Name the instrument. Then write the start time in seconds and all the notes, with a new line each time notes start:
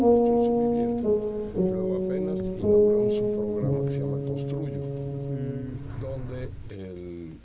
tuba
0.00 A#3
1.03 G#3
1.56 F#3
2.62 G#3
3.62 C#3